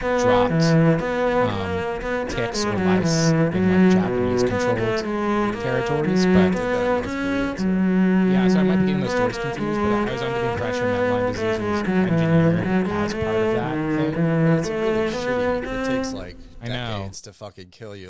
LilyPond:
\new Staff \with { instrumentName = "cello" } { \time 4/4 \tempo 4 = 119 b4 e4 b4 ais4 | b8 ais8 gis8 fis8 e4 fis4 | b,4 b8 a8 gis4 ais4 | fis4 b4 cis'4 fis4~ |
fis2 b8 ais8 gis4 | ais4 b4. a8 gis8 fis8 | e4 fis8 gis8 a4 dis4 | e4 a4 b4 c'4 | }